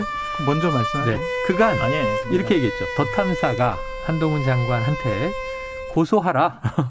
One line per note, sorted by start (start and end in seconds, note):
0.00 1.11 D5
1.15 1.52 B4
1.52 2.23 C5
2.23 3.71 B4
3.72 5.95 C5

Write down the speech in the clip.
네. 먼저 말씀하세요. 네. 그간 아니, 아니, 이렇게 얘기했죠. 더 탐사가 한동훈 장관한테 고소하라.